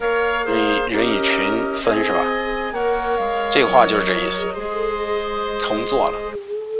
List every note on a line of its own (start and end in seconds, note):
0.00 0.91 A#3
0.00 0.42 A#4
0.00 0.45 C#5
0.00 0.90 F5
0.43 0.88 G#4
0.43 0.91 C5
0.91 1.81 C#4
0.91 1.82 G4
0.91 1.83 A#4
0.91 1.83 D#5
1.81 2.72 C4
1.81 2.74 G#4
1.81 2.74 D#5
1.81 2.74 G#5
2.72 3.17 A#3
2.72 4.55 A#4
2.72 4.53 C#5
2.72 3.16 F#5
3.16 3.64 G#3
3.16 3.62 F5
3.63 4.56 F#3
3.63 6.36 D#5
4.53 6.36 G#3
4.53 6.36 G#4
4.53 6.35 C5